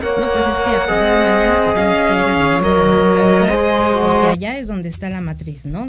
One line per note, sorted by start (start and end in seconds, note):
0.00 0.89 A#3
0.00 0.87 A#4
0.00 0.88 C#5
0.00 1.75 F#5
0.87 1.76 C4
0.87 2.61 G#4
0.87 2.15 D#5
1.75 2.60 C#4
1.75 2.62 F5
2.15 3.46 C#5
2.60 3.47 F#3
2.60 3.48 A#4
2.60 4.34 D#5
3.48 4.34 G#3
3.48 3.92 G#4
3.48 4.34 C5
3.93 4.34 F#4